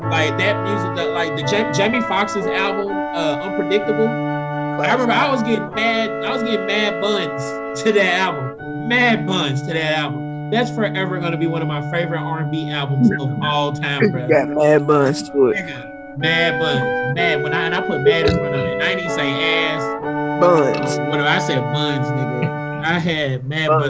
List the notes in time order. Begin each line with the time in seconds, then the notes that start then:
0.00 A2 C#4 E4 A4
0.95 A3 A4 E5
1.41 B3 D4
1.90 C#4 E4
2.39 A3 C#4
2.85 D4 F#5
3.82 D3
5.72 A3 C#4 E5
8.56 D3 D4 F#5
14.30 D4
15.24 C#4
16.19 B3 B4 G5
17.13 A3 F#4 F#5
18.07 G3 B4 E5
19.05 A3 C#4 A4
19.99 D3 D4 F#5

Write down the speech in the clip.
Like that music, that like the J- Jamie Foxx's album, uh, Unpredictable. Classic. I remember I was getting mad. I was getting mad buns to that album. Mad buns to that album. That's forever gonna be one of my favorite R&B albums of all time, bro. Got mad buns to it. Mad buns, mad. When I and I put mad in front of it, and I didn't even say ass. Buns. Oh, what do I said? Buns, nigga. I had mad buns.